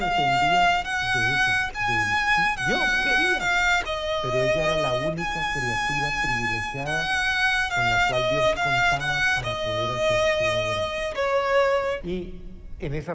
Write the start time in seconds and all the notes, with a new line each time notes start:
0.00 F5
0.84 F#5
1.74 G#5
2.56 F#5
3.39 F5
3.85 D#5
5.17 G#5
6.85 F#5
7.70 F5
8.12 D#5
8.56 F5
8.99 F#5
9.43 D#5
11.15 C#5